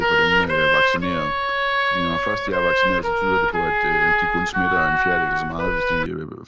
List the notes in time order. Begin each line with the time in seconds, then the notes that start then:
0.00 A#4
0.48 C5
1.01 C#5
2.51 C5
3.03 A#4
3.52 G#4
4.52 F#4
5.58 B4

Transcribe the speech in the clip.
at få dem øh, vaccineret. Fordi når først de er vaccineret, så tyder det på, at øh, de kun smitter en fjerdedel så meget, hvis de øh,